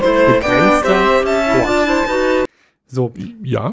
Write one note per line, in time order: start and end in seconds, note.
0.00 0.41 A3
0.00 0.41 E4
0.00 0.41 C5
0.41 0.82 B3
0.41 0.81 D4
0.41 0.82 D5
0.41 0.82 G5
0.81 1.22 C4
0.81 1.43 G4
0.81 1.23 C5
0.81 1.25 E5
1.22 1.63 C#4
1.22 1.65 E5
1.22 2.45 A5
1.46 1.65 E4
1.63 2.04 D4
1.63 1.84 F4
1.63 1.86 D5
1.84 2.04 E4
1.84 2.07 C5
2.05 2.45 D#4
2.05 2.45 F#4
2.05 2.45 B4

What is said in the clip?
begrenzter Ort. So, ja.